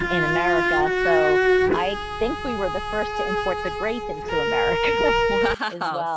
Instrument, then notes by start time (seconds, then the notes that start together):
cello
0.00 F4
0.84 F#4
1.73 G#4
4.29 A#4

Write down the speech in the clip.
in America. So wow. I think we were the first to import the grape into America. wow. Well.